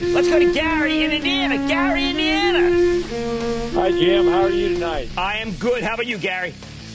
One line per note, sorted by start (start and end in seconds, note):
0.00 0.57 F4
0.57 1.19 D#4
1.21 2.13 C#4
2.13 2.40 D#4
2.40 3.03 F4
3.09 3.72 A#3
3.72 4.97 F4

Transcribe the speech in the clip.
Let's go to Gary in Indiana. Gary, Indiana. Hi, Jim. How are you tonight? I am good. How about you, Gary?